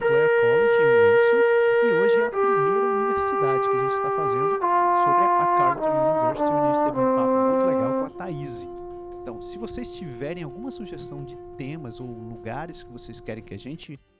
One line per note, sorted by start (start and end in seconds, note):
0.01 2.31 A#4
2.31 4.61 G4
4.61 5.76 F4
5.77 6.35 D#4
6.35 6.92 D4
6.92 8.08 C4
8.08 13.84 F4